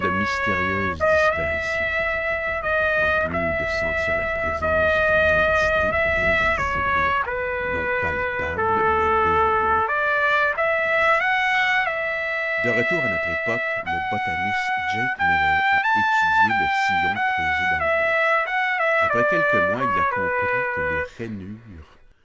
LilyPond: \new Staff \with { instrumentName = "trumpet" } { \time 4/4 \tempo 4 = 91 cis''4. dis''8 e''2 | dis''4 e''2 dis''4~ | dis''4 e''4 cis''4 b'4~ | b'4 a'2 d''4 |
e''4 fis''4 e''2~ | e''4 fis''2 g''4 | a''4 g''4 fis''4 e''4 | fis''8 e''8 d''4 cis''8 b'4. | }